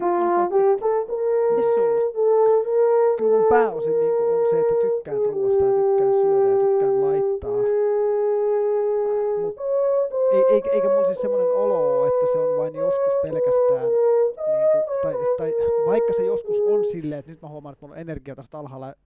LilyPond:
\new Staff \with { instrumentName = "horn" } { \time 4/4 \tempo 4 = 113 f'4 g'8 a'8 ais'2 | a'4 ais'4 a'4 ais'4~ | ais'4. gis'8 g'2~ | g'2 gis'2~ |
gis'2 cis''4 c''4 | cis''4 b'2. | cis''4 b'4 ais'4 dis''4 | cis''8 b'8 ais'2 gis'4 | }